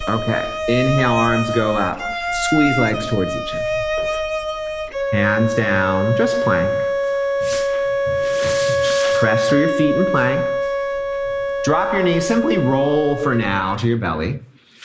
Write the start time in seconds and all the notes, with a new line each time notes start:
0.00 D#5
1.99 F5
2.93 D#5
4.92 C#5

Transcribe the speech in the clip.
Okay. Inhale, arms go up. Squeeze legs towards each other. Hands down, just plank. Press through your feet and plank. Drop your knees, simply roll for now to your belly.